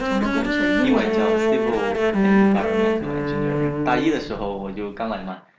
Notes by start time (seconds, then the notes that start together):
0.00 C4
0.24 C#4
0.45 D4
0.88 A3
1.74 A#3
1.95 A3
2.13 G3
2.60 A3
3.00 D3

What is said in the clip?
土木工程，英文叫 Civil and Environmental Engineering。大一的时候我就刚来嘛，